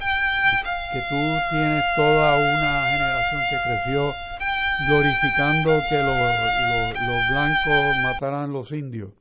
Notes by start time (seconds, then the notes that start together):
0.00 G5
0.64 F5
4.39 G5
5.67 F5
6.94 G5